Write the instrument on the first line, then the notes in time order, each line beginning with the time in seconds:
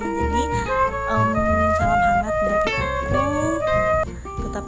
flute
0.00 A#4
0.67 C5
0.91 C#5
1.34 D#5
1.78 F5
2.24 D#5
2.70 C#5
3.60 D#5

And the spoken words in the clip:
jadi um, salam hangat dari aku. Tetap